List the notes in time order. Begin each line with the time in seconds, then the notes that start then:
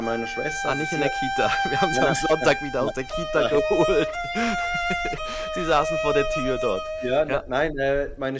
0.00 G5
3.10 D#5
4.12 F5
5.17 D#5